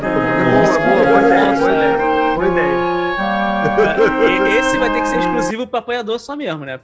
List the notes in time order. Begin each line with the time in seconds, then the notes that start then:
0.00 C4 D#4 G#4 D#5
0.78 C#4 F5
1.57 A#3 A#4 G5
1.98 D#4 C5
2.36 F3 F4 G#5
2.42 C#5
3.16 G3 A#3 G5
3.94 C4 D#4 C5
4.75 G#3 G#5
5.12 F3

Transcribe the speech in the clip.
Boa, boa, boa, ideia, boa ideia. Boa ideia. Esse vai ter que ser exclusivo para apoiador só mesmo, né?